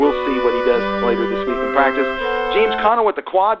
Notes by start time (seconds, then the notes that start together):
0.00 B3 F#4 B4 D5
0.73 G3 G4
1.46 C4 C5 E5
2.18 B3 A4 F#5
2.56 A3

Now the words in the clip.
We'll see what he does later this week in practice. James Conner with the quad.